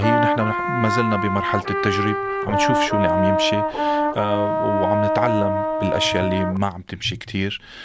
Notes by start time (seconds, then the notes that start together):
0.01 D4
0.39 F4
1.64 G4
2.50 D4
2.90 D#4
3.75 D4
4.15 D#4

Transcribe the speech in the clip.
هي نحن ما زلنا بمرحلة التجريب عم نشوف شو اللي عم يمشي آه، وعم نتعلم بالأشياء اللي ما عم تمشي كتير.